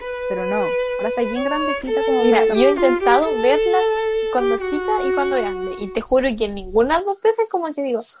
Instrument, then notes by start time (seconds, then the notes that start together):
violin
0.00 B4
1.35 C#5
1.87 A4
2.54 G4
2.77 F4
2.99 G4
3.24 A4
4.38 G4
4.61 F#4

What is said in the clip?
pero no. Ahora está bien grandecita como Mira, yo he intentado verlas cuando chica y cuando grande. Y te juro que en ninguna de las dos veces como que digo,